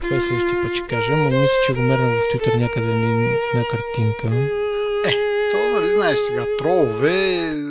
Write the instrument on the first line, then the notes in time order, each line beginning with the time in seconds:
violin
0.02 F4
0.88 A#4
1.30 C5
1.74 A#4
2.39 A4
2.60 A#4
4.29 G#4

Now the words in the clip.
това и следващия път ще кажа, но мисля, че го мернах в Twitter някъде една картинка. Е, то, нали, знаеш сега, тролове,